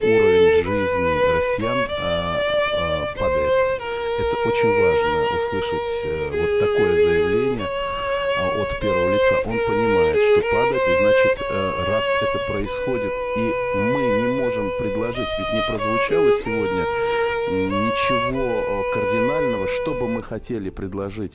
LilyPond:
\new Staff \with { instrumentName = "violin" } { \time 4/4 \tempo 4 = 95 a'4 b'4. cis''8 d''4~ | d''4 c''4 ais'2~ | ais'2 gis'2 | cis''2 c''4 ais'4 |
gis'8 ais'8 c''4 cis''2 | b'1 | dis''4 cis''8 gis'8 ais'2 | cis''4 b'2. | }